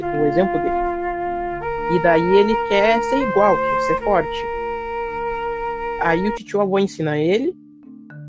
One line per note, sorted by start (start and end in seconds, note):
0.01 1.61 F4
1.61 3.19 A#4
3.19 3.99 C5
4.00 6.37 A#4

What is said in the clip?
um exemplo dele. E daí ele quer ser igual, quer ser forte. Aí o tio avô ensina ele,